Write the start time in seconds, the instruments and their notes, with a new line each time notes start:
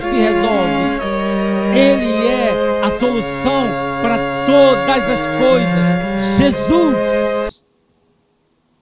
0.00 cello G#3, viola F4, violin C#5 F5
0.50 viola C#4
0.99 cello G3, viola A#4, violin D#5
1.99 cello G#3, viola G#4, violin C5
2.98 cello C#3, violin C#5 F5
5.03 cello D#3
5.50 cello F3
6.02 cello G3
6.51 cello G#3, violin C5 D#5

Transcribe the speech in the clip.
se resolve. Ele é a solução para todas as coisas. Jesus.